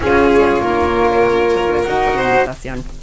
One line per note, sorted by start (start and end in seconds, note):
0.00 0.60 C#4
0.00 1.85 F4
0.00 0.61 G#4
0.00 1.82 C#5
0.60 1.84 A#3
0.60 2.16 A#4
1.82 2.46 D#4
1.82 2.46 F#4
1.82 2.44 F#5
2.16 2.46 C5